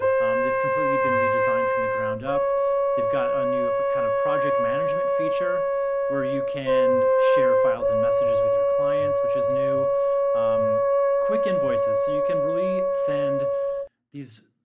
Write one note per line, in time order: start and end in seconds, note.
0.00 2.21 C5
2.25 6.65 C#5
6.65 7.76 C5
7.79 13.87 C#5